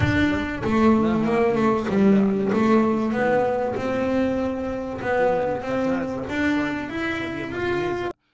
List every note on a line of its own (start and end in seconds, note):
0.00 0.62 D4
0.64 1.24 A3
1.24 1.55 A#3
1.55 1.86 A3
1.88 2.50 G3
2.52 3.12 A3
3.12 3.75 B3
3.75 5.00 C4
5.01 5.62 B3
5.62 6.24 C4
6.29 6.89 D4
6.89 7.51 E4
7.51 8.11 F4